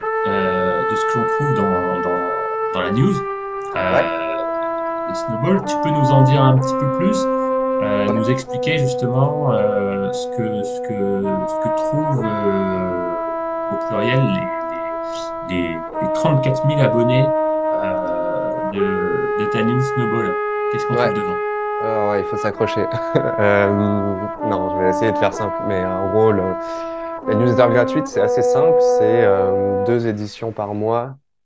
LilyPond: \new Staff \with { instrumentName = "trombone" } { \time 4/4 \tempo 4 = 64 a'2. g'4 | e'2 d'4 c'4~ | c'4 b2. | dis'4 e'2.~ |
e'4 dis'2. | gis'1 | e'2 d'4 e'4~ | e'4 c'4 b2 | }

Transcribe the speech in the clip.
euh, de ce que l'on trouve dans, dans, dans la news euh, Ouais, de Snowball. Tu peux nous en dire un petit peu plus, euh, ouais. nous expliquer justement euh, ce que, ce que, ce que trouvent euh, au pluriel les, les, les, les 34 000 abonnés euh, de, de ta news Snowball. Qu'est-ce qu'on trouve Ouais. dedans? Euh, ouais, il faut s'accrocher. Euh, non, je vais essayer de faire simple. Mais en gros, le, la newsletter gratuite, c'est assez simple. C'est euh, deux éditions par mois,